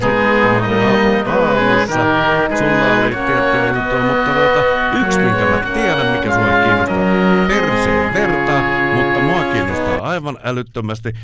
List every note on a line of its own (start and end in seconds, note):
0.00 0.62 G#3
0.00 0.62 B3
0.00 1.55 D#4
0.00 0.62 G#4
0.62 1.25 G3
0.62 1.25 A#3
0.62 1.25 D#5
1.25 1.88 G#3
1.25 1.55 B3
1.25 1.87 B4
1.55 1.86 C#4
1.55 1.86 G#4
1.87 2.49 D#3
1.87 3.12 D#4
1.87 2.49 G4
1.87 2.49 A#4
2.49 3.12 G#3
2.49 3.12 G#4
2.49 3.10 B4
3.10 3.74 A#3
3.10 3.75 C#4
3.10 6.25 F#4
3.10 3.73 C#5
3.73 4.99 B3
3.73 4.98 D#5
4.99 5.31 F#3
4.99 5.30 A#3
4.99 5.64 C#5
5.30 5.62 G#3
5.30 5.62 B3
5.62 6.23 A#3
5.62 7.49 C#4
5.62 6.27 F#5
6.23 6.85 G#3
6.23 6.88 F4
6.23 6.87 F5
6.87 7.50 F#3
6.87 7.50 A#4
6.87 8.12 D#5
7.49 8.11 G#3
7.49 8.10 C4
7.49 9.99 G#4
8.10 9.36 C#3
8.10 9.66 F4
8.10 9.99 C#5
9.38 9.68 C#4
9.67 9.99 B3
9.67 9.98 D#4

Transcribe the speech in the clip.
Sitten mä olin AP aamussa, sulla oli tiettyjä juttuja, mutta tota, yksi, minkä mä tiedän, mikä sua ei kiinnosta perseen vertaa, mutta mua kiinnostaa aivan älyttömästi.